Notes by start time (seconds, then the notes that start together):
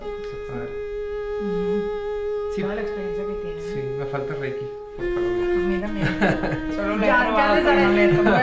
0.01 G#4
4.99 F4
5.84 D#4
7.50 F4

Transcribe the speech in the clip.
de Qué cosas. padre. Ujú. Sí, Toda la experiencia que tienes. sí, me falta Reiki por palomear. A mí también. Solo le he Ya, probado, ya les pero no le he daré, tomado.